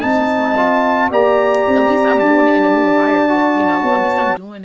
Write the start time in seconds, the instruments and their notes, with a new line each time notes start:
0.00 tuba C4, trombone D#4, horn D#5, trumpet A5
0.56 trombone F4
1.10 tuba A#3, trombone G4, horn D5, trumpet A#5
1.67 tuba C4
2.19 tuba D4, trumpet A5
3.28 trombone F#4
3.82 tuba B3, horn C#5